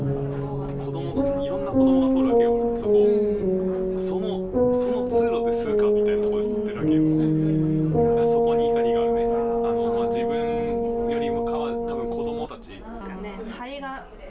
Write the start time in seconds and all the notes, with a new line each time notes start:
0.00 C#3
1.15 C#4
1.72 C4
2.28 A#3
2.83 G#3
3.39 F#3
4.53 B3
5.10 A#3
5.65 G#3
6.78 D#3
7.93 A#3